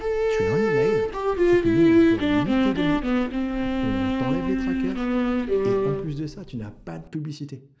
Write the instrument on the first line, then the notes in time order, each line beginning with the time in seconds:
viola
0.00 A4
1.13 G4
1.37 F4
1.63 E4
2.19 D4
2.46 C4
2.76 D4
3.02 B3
3.32 C4
4.95 B3
5.48 G3